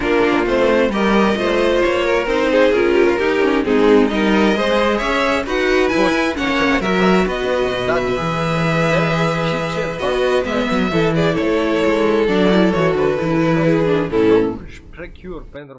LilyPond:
<<
  \new Staff \with { instrumentName = "violin" } { \time 4/4 \tempo 4 = 132 ais'4 c''4 dis''2 | cis''4 c''4 ais'2 | gis'4 dis''2 e''4 | fis''4 gis''4 fis''4 e''4 |
dis''4. e''2~ e''8~ | e''2 dis''4 e''4~ | e''8 d''8 cis''2 d''4 | cis''8 b'2~ b'8 a'4 | }
  \new Staff \with { instrumentName = "violin" } { \time 4/4 f'2 ais'4 c''4~ | c''8 ais'4 gis'4 g'16 f'16 g'4 | dis'4 ais'4 c''4 cis''4 | b'2 cis''4 ais'4 |
b'1~ | b'1 | a'8 gis'8 a'2.~ | a'2 gis'4 e'4 | }
  \new Staff \with { instrumentName = "viola" } { \time 4/4 d'4 c'4 g'4 f'4~ | f'4 dis'4 f'4 dis'8 cis'8 | c'4 dis'4 gis'2 | fis'4 e'4 cis'4 fis'4~ |
fis'2 gis'2~ | gis'2 fis'4 b4 | e'2. d'8 e'8 | fis'4 e'4. d'8 cis'4 | }
  \new Staff \with { instrumentName = "cello" } { \time 4/4 ais4 a4 g4 a4 | ais4 c'4 cis'4 dis'4 | gis4 g4 gis4 cis'4 | dis'4 e'4 ais4 fis4 |
b4 b,4 e2~ | e2 b4 gis8 fis8 | e4 a4 gis4 fis4 | e8 d8 e2 a,4 | }
>>